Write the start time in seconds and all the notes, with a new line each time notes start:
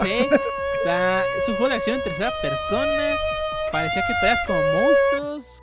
0.00 C#5
2.22 D#5
3.72 F5
4.47 C#5